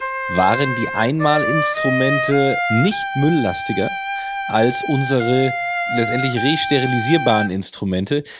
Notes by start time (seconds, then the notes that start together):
0.00 C5
1.19 D5
1.74 D#5
2.31 F5
2.90 G5
5.18 F5
6.35 G5